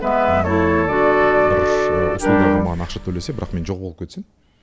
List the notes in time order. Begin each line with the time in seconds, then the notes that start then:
0.00 G#3 B3 B4 E5
0.43 A3 E4 A4 C#5
0.86 D3 F#4 D5
2.19 G3 D4 G4 A#4